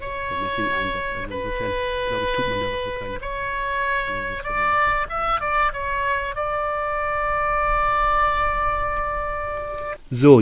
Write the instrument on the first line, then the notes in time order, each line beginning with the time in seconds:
oboe
0.00 C#5
1.29 B4
3.21 C#5
4.43 D5
5.09 E5
5.40 D5
5.73 C#5
6.35 D5